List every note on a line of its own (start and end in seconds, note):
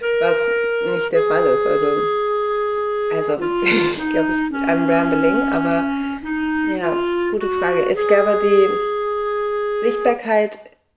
0.00 1.12 A#4
1.12 3.38 G#4
3.38 3.95 F4
3.96 4.50 D#4
4.50 6.20 C#4
6.22 6.78 D#4
6.79 7.35 F4
7.37 7.93 F#4
7.93 10.18 G#4